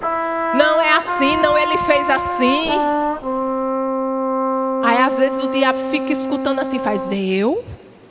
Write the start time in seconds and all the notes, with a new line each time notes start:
0.01 E4
1.06 F4
2.67 D4
3.21 C4